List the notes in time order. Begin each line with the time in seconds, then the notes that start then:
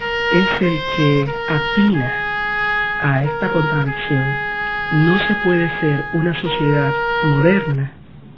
0.00 A#4
0.61 C5
1.26 A#4
1.93 G#4
3.24 A#4
3.86 G#4
6.45 A#4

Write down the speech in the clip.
es el que atina a esta contradicción. No se puede ser una sociedad moderna